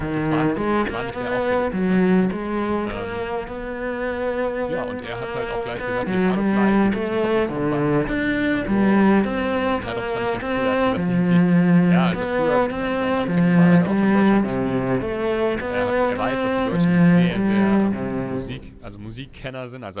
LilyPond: \new Staff \with { instrumentName = "cello" } { \time 4/4 \tempo 4 = 104 dis4 gis8 ais8 b4 fis4 | gis4 ais4 b2~ | b8. ais4~ ais16 b8 fis8 g4 | a4 d4 d'4 g4 |
c'4 ais4 c'4 f4~ | f4 b4 c'4 f4 | g4 c4 a4 b4 | c'4 f4 g4 c4 | }